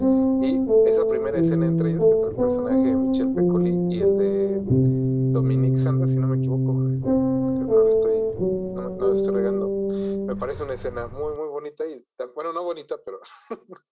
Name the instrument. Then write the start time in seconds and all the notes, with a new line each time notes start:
tuba
0.00 C4
0.67 A3
1.34 E3
1.98 A3
2.37 B3
2.68 C4
3.35 F3
3.99 G3
4.69 C3
7.05 C4
7.68 A3
8.39 F#3
9.00 G3